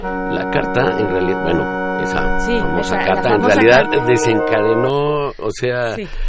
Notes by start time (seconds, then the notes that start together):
0.00 F#3 C#4 A#4 F#5
3.83 D#3 D#4
4.35 C5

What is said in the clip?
la carta en realidad, bueno, esa famosa carta en realidad desencadenó, o sea,